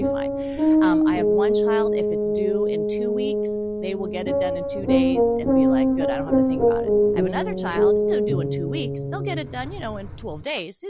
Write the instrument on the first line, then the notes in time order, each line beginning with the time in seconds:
tuba
0.00 C#4
0.57 D#4
1.15 G#3
4.26 C#4
4.87 C4
5.14 A#3
5.45 C4
5.98 C#4
6.30 C4
6.60 A#3
6.84 G#3
7.15 F#3
7.74 G#3
8.29 C#3